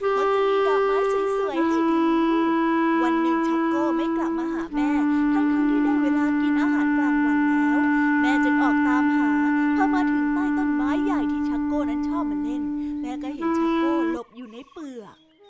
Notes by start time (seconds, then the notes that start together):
0.00 G4
1.51 E4
4.69 D4
13.38 E4